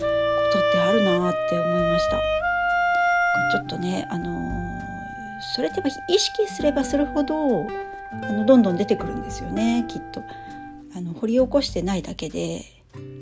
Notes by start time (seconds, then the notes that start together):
0.00 D5
1.21 D#5
2.41 F5
3.59 G5